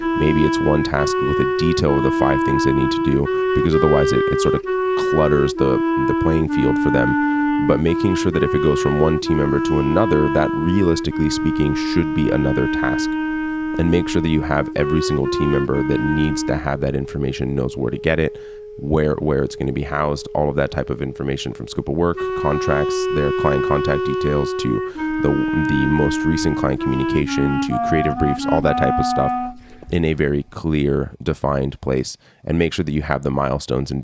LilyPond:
\new Staff \with { instrumentName = "clarinet" } { \time 4/4 \tempo 4 = 65 e'4 fis'4 e'4. fis'8 | g'4 fis'4 e'4 d'4~ | d'8 e'8 fis'4 e'2 | dis'1 |
fis'8 f'8 dis'4 gis'2~ | gis'1 | fis'2. dis'4~ | dis'4 e'8 cis'8 ais8 b16 cis'16 b4 | }